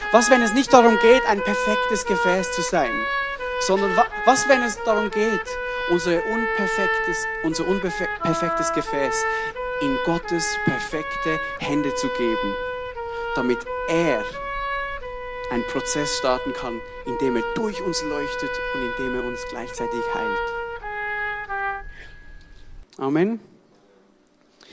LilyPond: \new Staff \with { instrumentName = "oboe" } { \time 4/4 \tempo 4 = 88 gis'4 ais'4 b'4 ais'8 b'8 | cis''4 b'8 a'8 gis'4 ais'8 a'8 | b'4 a'2 b'8 gis'8 | e'4 a'4 b'4 gis'4 |
cis''4 b'2 ais'4 | b'4 cis''4 b'2~ | b'4 ais'4 b'2~ | b'4 ais'4. gis'4 g'8 | }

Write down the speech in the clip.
was wenn es nicht darum geht, ein perfektes Gefäß zu sein, sondern was, wenn es darum geht, unser unperfektes, unser unperfektes Gefäß in Gottes perfekte Hände zu geben, damit er einen Prozess starten kann, in dem er durch uns leuchtet und in dem er uns gleichzeitig heilt. Amen.